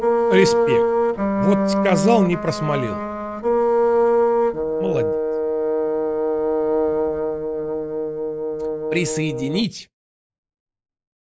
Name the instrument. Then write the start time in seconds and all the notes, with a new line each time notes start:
bassoon
0.00 A#3
1.16 G3
2.30 G#3
3.42 A#3
4.52 D#3